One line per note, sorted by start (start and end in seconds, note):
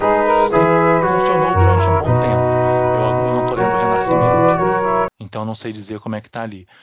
0.00 0.51 G#3
0.00 0.49 D#4
0.00 0.25 G#4
0.00 0.50 B4
0.25 0.50 A#4
0.51 1.02 E3
0.51 1.02 G#4
0.51 1.52 B4
0.51 1.02 E5
1.02 1.53 F#3
1.02 1.77 F#4
1.02 2.03 C#5
1.52 2.04 F#2
1.52 2.03 A#4
1.77 2.03 E4
2.04 3.57 B2
2.04 3.55 D#4
2.04 3.56 F#4
2.04 3.55 B4
3.55 4.06 F#3
3.55 4.83 F#4
3.55 4.05 A#4
3.55 4.06 C#5
4.05 4.19 E3
4.05 4.56 B4
4.05 4.57 D5
4.19 4.32 B2
4.32 4.58 E3
4.57 5.08 F#3
4.57 5.08 A#4
4.57 5.08 C#5
4.83 5.08 E4